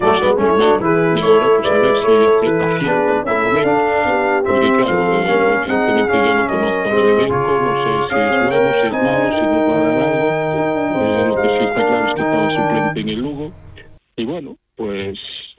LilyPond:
<<
  \new Staff \with { instrumentName = "trumpet" } { \time 4/4 \tempo 4 = 148 d''4 cis''4 b'4 cis''4 | d''4 cis''4 b'2 | e''4 f''2 e''4 | f''2 fis''4 f''4 |
dis''2 cis''2 | f''4 g''4 gis''4 g''4~ | g''1 | f''2 g''2 | }
  \new Staff \with { instrumentName = "horn" } { \time 4/4 fis'4 e'8 fis'8 gis'4 a'4 | b'4 a'2 gis'4 | a'2 g'2 | a'4 ais'4 gis'2 |
ais'4 gis'2. | cis''2 c''4 ais'4~ | ais'2. c''4~ | c''4 ais'2. | }
  \new Staff \with { instrumentName = "trombone" } { \time 4/4 a8 b8 cis'8 d'8 e'2~ | e'2. d'4 | e'4 d'2 c'4~ | c'4 cis'4 dis'4 cis'4~ |
cis'4 c'4 f'2 | gis'4 ais'4 dis'2~ | dis'1~ | dis'4 d'4 dis'4 d'4 | }
  \new Staff \with { instrumentName = "tuba" } { \time 4/4 fis8 gis8 a4 e4 a4 | gis4 a4 e4 b4 | cis'4 d'4 b4 c'4 | f4 ais4 c'4 cis'4 |
fis4 gis4 cis2 | cis'8 c'8 ais4 c'8 d'8 dis'4 | dis2 dis'8 d'8 c'8 ais8 | gis4 ais4 dis2 | }
>>